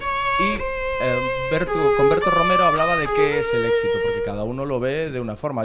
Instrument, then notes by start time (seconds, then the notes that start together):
viola
0.00 C#5
0.59 C5
1.66 G#4
2.21 D5
2.78 D#5
3.04 G#4
3.31 A#4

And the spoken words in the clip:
Y eh, Berto- con Berto Romero hablaba de qué es el éxito, porque cada uno lo ve de una forma.